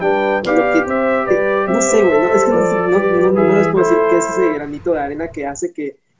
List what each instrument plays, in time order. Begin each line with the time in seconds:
0.00 tuba G3, trombone D4, horn B4, trumpet G5
0.44 tuba B3, trombone G4, horn D5, trumpet F5
0.86 tuba C4, horn C5, trumpet E5
1.24 tuba G3, horn B4, trumpet D5
1.67 tuba C4, horn C5, trumpet E5
1.87 tuba B3
2.10 tuba A3, trombone A4
2.31 tuba G3
2.50 tuba F3, trumpet D5
2.91 tuba G3, trombone G4, horn B4
3.15 tuba F3
3.35 tuba E3, trombone G#4, trumpet E5
3.73 tuba A3, trombone E4, horn A4, trumpet C5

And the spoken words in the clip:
lo que, te- no sé, güey, no, es que no, no, no, no les puedo decir qué es ese granito de arena que hace que